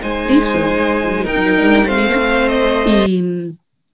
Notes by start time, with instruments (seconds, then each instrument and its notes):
0.00 cello G#3, viola D#4, violin C5 G#5
1.24 cello D#4, violin A#4 G5
1.55 viola D4
1.84 cello A3, viola C4, violin C5 F5
2.48 violin D#5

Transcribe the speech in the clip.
eso de, alguna manera, y,